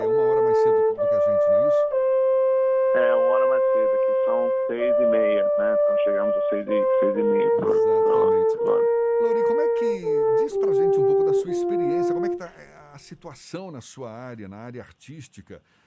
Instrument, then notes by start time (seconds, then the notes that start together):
horn
0.00 A4
0.97 D5
1.91 C5
4.77 D5
6.67 C5
7.14 A#4
7.62 A4
8.57 A#4
10.02 A4
10.50 G4
11.46 F4